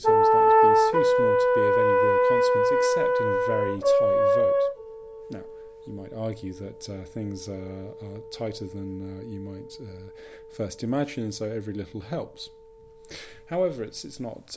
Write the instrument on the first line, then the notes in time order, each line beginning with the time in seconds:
horn
0.04 A4
0.93 B4
3.81 C#5
4.76 A4